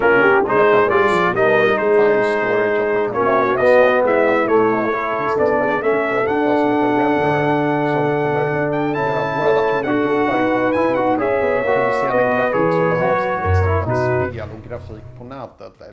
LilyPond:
<<
  \new Staff \with { instrumentName = "trumpet" } { \time 4/4 \tempo 4 = 134 ais'4 c''4 d''4 dis''4 | c''2. cis''4 | dis''4 e''4 cis''2 | d''4 e''4 fis''2~ |
fis''2.~ fis''8 g''8 | a''2 fis''2 | gis''8 fis''8 e''2 dis''4 | cis''2. b'4 | }
  \new Staff \with { instrumentName = "horn" } { \time 4/4 f'8 g'8 gis'2 ais'4 | gis'2. fis'4~ | fis'4 e'2 a'4~ | a'8 gis'8 a'2.~ |
a'1~ | a'4 cis''4 a'4 b'4~ | b'4 cis''2 b'4~ | b'2 ais'4 fis'4 | }
  \new Staff \with { instrumentName = "trombone" } { \time 4/4 cis'4 dis'4 f'4 dis'4~ | dis'2. cis'4 | b2 a4 e'4 | d'4 cis'4 d'2~ |
d'1 | e'2 fis'2 | e'8 fis'8 gis'4 fis'2 | gis'4 fis'4. e'8 dis'4 | }
  \new Staff \with { instrumentName = "tuba" } { \time 4/4 ais4 gis4 g8 f8 g4 | gis2. ais4 | b4 gis4 a2 | b4 a4 d'2 |
d2. d'4 | cis'4 a4 d'4 dis'4 | e'8 dis'8 cis'8 b8 ais4 b4 | e4 fis4 fis,4 b,4 | }
>>